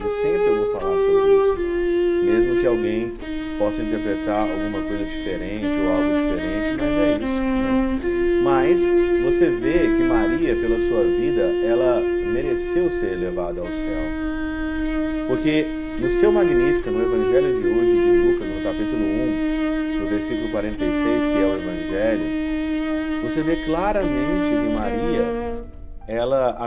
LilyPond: \new Staff \with { instrumentName = "viola" } { \time 4/4 \tempo 4 = 75 gis'4 g'4 f'2 | dis'2. d'4 | dis'8 d'8 c'4 f'2 | e'4 f'2.~ |
f'4 dis'2. | f'4 fis'4 f'4 dis'4~ | dis'2 d'4 dis'4~ | dis'2 d'4 ais4 | }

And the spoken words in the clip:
e sempre eu vou falar sobre isso, mesmo que alguém possa interpretar alguma coisa diferente ou algo diferente, mas é isso, né? Mas você vê que Maria, pela sua vida, ela mereceu ser elevada ao céu. Porque no seu Magnífica, no Evangelho de hoje de Lucas, no capítulo 1, no versículo 46, que é o Evangelho, você vê claramente que Maria, ela, a